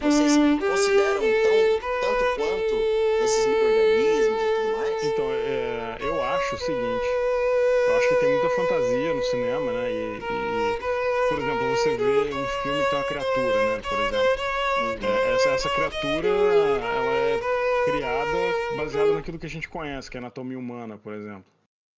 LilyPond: \new Staff \with { instrumentName = "violin" } { \time 4/4 \tempo 4 = 100 d'4 g'4 a'4 b'4 | a'1~ | a'2 cis''4 b'4~ | b'1~ |
b'4 ais'4 b'4 ais'4 | gis'8 cis''4. c''4 cis''8 c''8 | cis''4 c''4 cis''8 dis''8 gis'4 | ais'4 b'4 ais'4. gis'8 | }